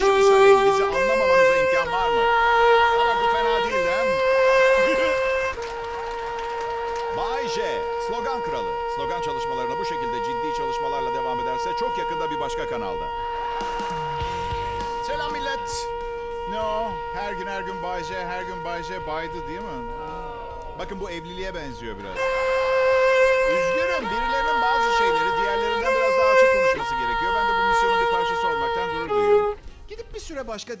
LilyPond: \new Staff \with { instrumentName = "violin" } { \time 4/4 \tempo 4 = 65 g'4 c''4 ais'2 | c''2 ais'2~ | ais'1~ | ais'1~ |
ais'1~ | ais'1 | c''2 ais'2 | c''4 ais'2~ ais'8 gis'8 | }